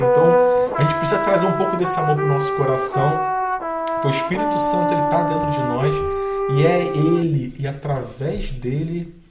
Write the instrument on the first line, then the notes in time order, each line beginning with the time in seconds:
trombone
0.00 B3
0.74 E4
1.82 F#4
2.17 G4
2.91 F#4
3.60 E4
4.35 D4
5.79 G4